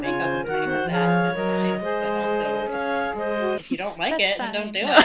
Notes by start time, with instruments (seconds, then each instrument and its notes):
0.00 cello C#3, saxophone F4, clarinet C#5 G#5
0.22 clarinet C5
0.43 cello D#3, saxophone F#4, clarinet A#4 F#5
0.67 clarinet C5
0.85 cello F3, saxophone G#4, clarinet C#5 F5
1.34 cello F#3, saxophone A#4, clarinet D#5
1.79 cello G#3, saxophone G#4, clarinet C5
2.66 cello C#4, clarinet C#5 F5
3.14 cello G#3, clarinet C5 D#5
3.37 saxophone F#4